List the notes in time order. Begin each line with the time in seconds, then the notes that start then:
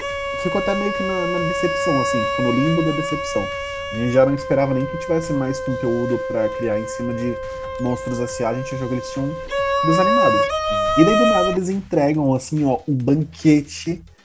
0.00 C#5
4.20 C5
9.50 C#5
10.49 D#5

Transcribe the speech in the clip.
ficou até meio que na, na decepção assim ficou no limbo da decepção a gente já não esperava nem que tivesse mais conteúdo pra criar em cima de monstros S.A. a gente achou que eles tinham desanimado Uhum. e daí do nada eles entregam assim ó um banquete